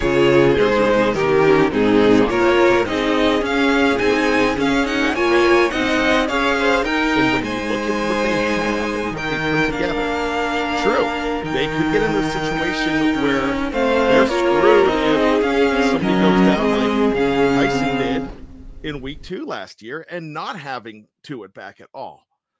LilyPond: <<
  \new Staff \with { instrumentName = "violin" } { \time 4/4 \tempo 4 = 105 cis''4 c''4 ais'4 gis'4 | cis''4 dis''4 f''4 gis''4 | f''8 fis''8 gis''4 fis''4 f''4 | g''4 gis''2. |
g''4 f''2. | g''1 | f''4 cis''4 dis''4 f''4 | dis''2 f''2 | }
  \new Staff \with { instrumentName = "violin" } { \time 4/4 gis'2 g'4 dis'4 | ais'4 gis'2.~ | gis'4 cis''4 dis''4 cis''8 c''8 | ais'4 c''2. |
ais'1~ | ais'1 | c''4 ais'4. gis'4. | ais'4 gis'2. | }
  \new Staff \with { instrumentName = "viola" } { \time 4/4 f'4 dis'4. cis'8 c'4 | f'4 dis'4 cis'4 dis'4 | cis'8 dis'8 f'4 dis'4 gis'4 | dis'1~ |
dis'4 d'2. | dis'1 | c'4 f'4 dis'4 cis'8 c'8 | cis'4 c'4 cis'4 c'4 | }
  \new Staff \with { instrumentName = "cello" } { \time 4/4 cis4 gis4 dis4 gis,4 | ais4 c'4 cis'4 c'4 | cis'4 ais4 c'4 cis'4 | dis'4 gis2. |
dis4 ais2. | dis2 dis'4 cis'4 | a4 ais4 c'4 cis'4 | fis4 gis4 cis2 | }
>>